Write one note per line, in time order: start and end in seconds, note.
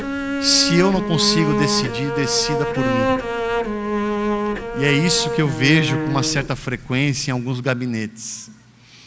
0.00 0.91 C#4
0.93 1.84 G#3
1.86 2.75 A#3
2.75 3.19 C4
3.19 3.65 A#3
3.65 4.56 G#3
4.58 5.45 A#3
5.45 6.36 D#3